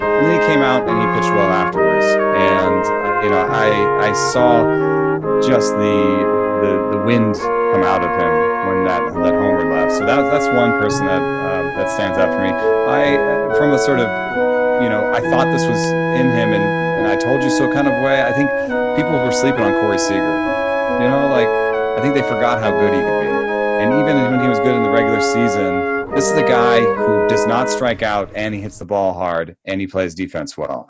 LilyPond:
<<
  \new Staff \with { instrumentName = "trumpet" } { \time 4/4 \tempo 4 = 69 c''4 cis''4 dis''8 cis''8 c''4 | ais'2 gis'2~ | gis'8 cis''2 dis''4 f''8~ | f''8 gis''2. fis''8~ |
fis''4. gis''2~ gis''8~ | gis''4. fis''4 gis''4.~ | gis''4 fis''4 gis''4. fis''8 | f''2 dis''8 cis''8 b'4 | }
  \new Staff \with { instrumentName = "horn" } { \time 4/4 gis'2 ais'4. gis'8~ | gis'4 g'4 dis'2~ | dis'8 ais'2 gis'4.~ | gis'4. cis''2~ cis''8~ |
cis''8 b'2.~ b'8~ | b'8 cis''4 b'2 cis''8~ | cis''2~ cis''8 c''16 ais'16 c''4 | gis'2 ais'4 gis'4 | }
  \new Staff \with { instrumentName = "trombone" } { \time 4/4 dis'4 f'4 dis'4. f'16 fis'16 | f'4 dis'8 cis'8 c'2~ | c'8 f'2 dis'4 cis'8~ | cis'4. e'2~ e'8~ |
e'8 dis'4 e'2~ e'8~ | e'4. dis'4 e'4.~ | e'4. dis'8 e'8 dis'16 cis'16 dis'4 | cis'2 ais4 dis'4 | }
  \new Staff \with { instrumentName = "tuba" } { \time 4/4 gis4 f4 g4 gis4 | cis4 dis4 gis2~ | gis8 ais2 c'4 cis'8~ | cis'8 cis4 cis'8 b8 a8 gis8 a8 |
fis8 b4 e2 e'8 | dis'8 cis'4 b4 e'8 dis'8 cis'8 | b8 a4. gis2 | cis'2 g4 gis4 | }
>>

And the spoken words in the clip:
and then he came out and he pitched well afterwards. And uh, you know, I I saw just the the the wind come out of him when that that homer left. So that's that's one person that um, that stands out for me. I uh, from a sort of you know I thought this was in him and and I told you so kind of way. I think people were sleeping on Corey Seager. You know, like I think they forgot how good he could be. And even when he was good in the regular season, this is a guy who does not strike out and he hits the ball hard and he plays defense well.